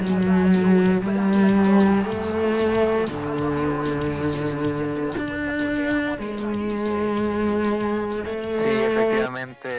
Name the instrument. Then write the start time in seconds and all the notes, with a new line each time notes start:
cello
0.00 F#3
1.01 G3
2.05 A3
3.08 D3
5.17 D4
6.18 G#3
8.25 A3